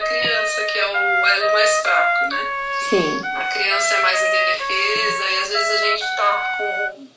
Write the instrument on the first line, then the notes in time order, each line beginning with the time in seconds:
trumpet
0.00 D#5
0.93 F5
1.40 D#5
1.84 F5
2.30 C#5
3.22 F#5
3.69 E5
4.12 D#5
4.58 C#5
5.53 E5
6.00 F#5